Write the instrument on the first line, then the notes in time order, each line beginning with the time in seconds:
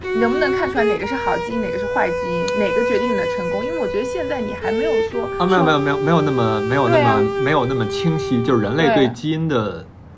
violin
0.03 F#4
0.74 G#4
1.01 A#4
1.50 B4
4.60 A4
5.11 G4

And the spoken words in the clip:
你能不能看出来哪个是好基因，哪个是坏基因，哪个决定你的成功？因为我觉得现在你还没有说啊，没有没有没有没有那么没有那么没有那么清晰，就是人类对基因的